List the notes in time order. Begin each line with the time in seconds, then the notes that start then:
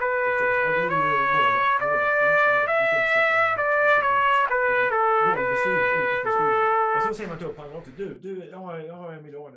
0.00 B4
0.89 C#5
1.80 D5
2.67 E5
3.57 D5
4.01 C#5
4.49 B4
4.90 A4
5.36 B4
6.25 A4